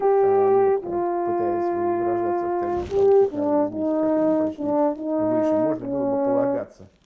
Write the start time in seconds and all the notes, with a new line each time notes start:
0.00 G4
0.82 F4
2.89 G4
3.31 D4
3.71 D#4
4.57 D4
4.96 D#4
5.80 C#4